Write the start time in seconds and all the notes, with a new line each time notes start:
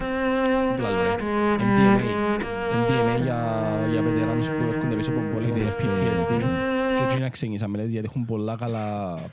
0.00 C4
0.79 A#3
1.20 G#3
1.59 G3
2.00 G#3
2.42 A#3
3.19 D#3
5.62 A#3
6.41 C4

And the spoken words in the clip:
το λαλό ρε, MDMA. MDMA για, για βετεράνους που έρχονται πίσω από τον πόλεμο με PTSD, PTSD. ναι. Και εκεί να ξεκινήσαμε μελέτες γιατί έχουν πολλά καλά,